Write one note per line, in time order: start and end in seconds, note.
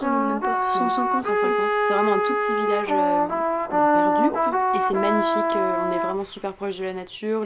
0.00 0.41 C#4
0.41 1.23 F#4
1.24 2.87 G#4
2.87 3.28 D4
3.29 3.70 E4
3.70 4.32 D4
4.34 4.52 E4
4.52 4.93 F#4
4.94 6.17 E4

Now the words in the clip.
Oh non, même pas. 150. je pense. 150. C'est vraiment un tout petit village euh, bah, perdu. Mm. Et c'est magnifique. euh, on est vraiment super proche de la nature.